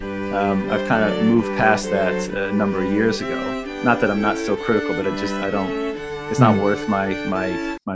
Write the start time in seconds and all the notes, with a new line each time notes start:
0.00 G2 D4 G4 B4
0.46 G3
0.67 C5
0.90 F#3 A4 D5
1.37 G3 G4 B4
1.82 F#3 A4 C5
2.29 G3 G4 B4
3.18 C4 E5
3.65 B3 D4 G5
4.11 C#4 E4 A4
4.58 D4 F#5
5.02 G3 B4 E5
5.48 A3 C#4 A4
5.94 D3 D4 F#5
6.89 D4
7.10 G5
7.32 C#4 E4 A5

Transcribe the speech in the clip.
um, i've kind of moved past that a number of years ago not that i'm not still critical but i just i don't it's not mm worth my my my